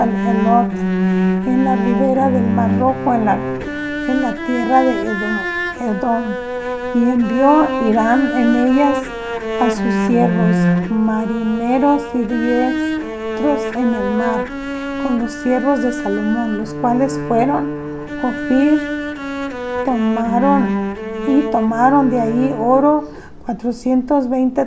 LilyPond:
\new Staff \with { instrumentName = "cello" } { \time 4/4 \tempo 4 = 83 g4 fis4 g4 g,4 | c4 d'4 e'4 f'4 | b2 c'4 d'4 | c'8 ais8 a8 g8 f4 ais4~ |
ais4 dis'4 a4 b4 | cis'4 d'2 d4~ | d4 d'4. cis'8 b8 a8 | g4 a4 d2 | }